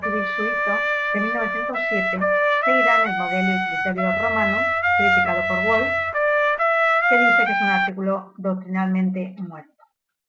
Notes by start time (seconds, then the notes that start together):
0.01 D5
1.73 E5
2.20 D5
2.62 E5
3.05 F#5
3.97 E5
4.82 F5
5.25 E5
6.13 D5
6.58 E5
7.02 F5
7.46 G5